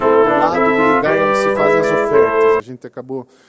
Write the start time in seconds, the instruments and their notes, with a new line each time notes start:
0.00 tuba A3, trombone C4, horn E4, trumpet A4
0.26 tuba B3, trombone D4
0.52 tuba C4, trombone E4, horn A4, trumpet E5
0.78 trombone F4
1.04 tuba G3, trombone G4, horn B4, trumpet D5
1.56 tuba G#3, trombone E4, trumpet E5
1.83 trumpet D5
2.08 tuba A3, horn A4, trumpet C5